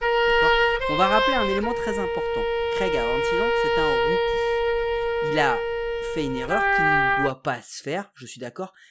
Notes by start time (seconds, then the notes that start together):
0.01 A#4
0.80 C5
1.62 A#4
6.48 G4